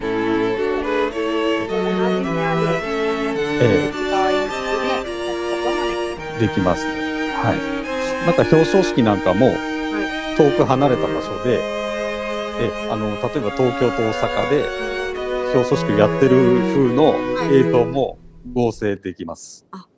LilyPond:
<<
  \new Staff \with { instrumentName = "violin" } { \time 4/4 \tempo 4 = 107 a'4. b'8 cis''4 dis''4 | e''2 fis''4 a''4~ | a''4 ais''2 g''4~ | g''2 gis''2 |
g''2. dis''4~ | dis''1 | f''2 fis''4 dis''4 | cis''2 b'2 | }
  \new Staff \with { instrumentName = "violin" } { \time 4/4 e'4 fis'8 gis'8 a'2 | b'4 a'2 d''4 | dis''4 d''2 ais'4~ | ais'2 c''4 ais'4~ |
ais'2 dis''8 d''8 c''4~ | c''1 | cis''2. b'4~ | b'4 ais'4 fis'4 gis'4 | }
  \new Staff \with { instrumentName = "viola" } { \time 4/4 cis'4 d'4 e'4 fis'4 | g'4 cis'4 d'4 fis'4 | g'4 f'2 dis'4~ | dis'2. f'4 |
dis'2~ dis'8 f'8 g'4 | gis'1~ | gis'2 fis'2 | gis'4 fis'8 e'8 dis'4 e'4 | }
  \new Staff \with { instrumentName = "cello" } { \time 4/4 a,4 a2 fis4 | e4 a4 d4 d'4 | c'4 ais2 dis4 | dis'4 cis'4 c'4 d'4 |
dis'2. dis4 | gis1 | cis'4 b4 ais4 b4 | e4 fis4 b,4 e4 | }
>>